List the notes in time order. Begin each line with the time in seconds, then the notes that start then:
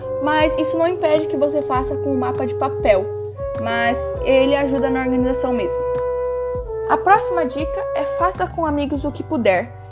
0.00 C5
0.85 G#4
3.35 C#5
4.17 B4
4.60 A#4
5.01 B4
6.66 A4
7.09 B4
7.50 C#5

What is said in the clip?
mas isso não impede que você faça com o mapa de papel, mas ele ajuda na organização mesmo. A próxima dica é faça com amigos o que puder.